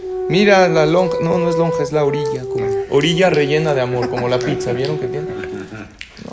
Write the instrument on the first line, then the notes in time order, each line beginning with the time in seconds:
horn
0.00 F#4
0.94 B4
1.91 A4
2.39 G4
2.87 F#4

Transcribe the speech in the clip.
Mira la lonja. No, no es lonja, es la orilla. Como, orilla rellena de amor, como la pizza. ¿Vieron que tiene?